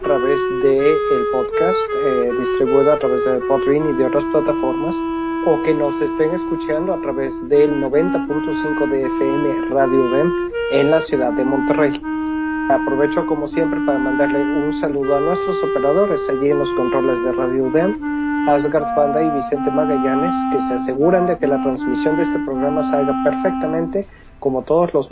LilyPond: \new Staff \with { instrumentName = "clarinet" } { \time 4/4 \tempo 4 = 80 fis'4 gis'4 a'8 gis'8 fis'8 a'8 | gis'8 fis'8 e'2.~ | e'2 dis'8 cis'8 dis'4 | e'4 f'4 ais'8. dis'16 d'4 |
dis'2 d'2 | g'2 f'4. dis'8 | d'4 ais4 c'2 | ais8 c'8 d'4 c'2 | }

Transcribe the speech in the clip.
través de el podcast eh, distribuido a través de Podbean y de otras plataformas, o que nos estén escuchando a través del 90.5 de FM Radio UDEM en la ciudad de Monterrey. Aprovecho como siempre para mandarle un saludo a nuestros operadores allí en los controles de Radio UDEM Asgard Banda y Vicente Magallanes, que se aseguran de que la transmisión de este programa salga perfectamente, como todos los